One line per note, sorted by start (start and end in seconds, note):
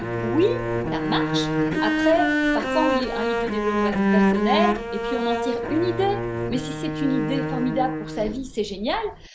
0.00 0.85 A#2
0.85 1.72 D#3
1.74 2.16 D#4
2.16 2.59 D4
2.63 3.03 C4
3.03 3.47 A#3
3.49 3.92 G#3
3.94 4.35 G3
4.35 4.75 G#3
4.75 5.62 A#3
5.68 6.51 A#2
6.51 8.25 D#3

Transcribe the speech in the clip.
oui, ça marche. Après, parfois on lit un livre de développement personnel et puis on en tire une idée. Mais si c'est une idée formidable pour sa vie, c'est génial.